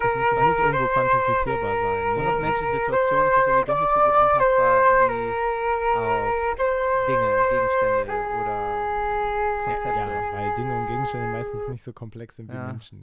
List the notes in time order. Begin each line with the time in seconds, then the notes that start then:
0.00 A#4
0.72 C5
1.46 A#4
2.91 C5
3.67 D5
4.39 C5
5.08 A#4
6.58 C5
8.07 G#4